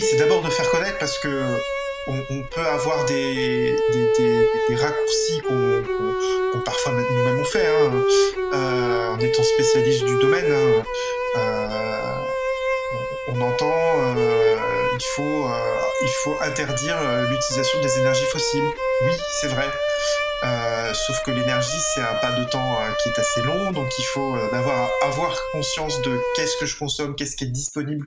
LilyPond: \new Staff \with { instrumentName = "violin" } { \time 4/4 \tempo 4 = 72 a'8 b'8 cis''2 b'4 | a'2~ a'8 g'8 fis'4 | b'4 a'8 g'8 fis'4 a'4 | g'8 a'8 b'4 c''2 |
b'4 a'8 b'8 c''2 | d''4 c''4 ais'8 c''8 d''4~ | d''4 dis''8 d''8 dis''4 d''4~ | d''8 c''2~ c''8 b'4 | }